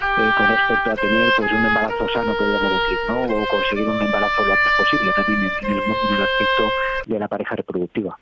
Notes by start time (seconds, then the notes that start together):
0.00 G4
0.96 C5
1.41 G#4
1.88 A#4
3.28 C5
3.75 D5
5.62 C5